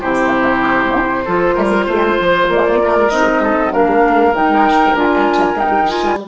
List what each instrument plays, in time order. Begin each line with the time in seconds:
0.00 bassoon C3, clarinet E4, oboe G4, flute C5
1.25 bassoon F3, clarinet F4, oboe A4
1.54 bassoon G3, oboe A#4
1.85 bassoon A3, oboe C5
2.19 bassoon F3
2.48 bassoon A#3, flute D5
2.81 oboe A#4
3.09 bassoon C4, clarinet D#4, flute D#5
3.43 oboe A4
3.71 bassoon A#3, clarinet D4, oboe A#4, flute F5
4.34 clarinet D#4, bassoon D#4, flute G5
4.94 bassoon D4, clarinet F4, flute G#5
5.55 bassoon D#4, clarinet D#4, flute G5
5.88 clarinet F4, flute G#5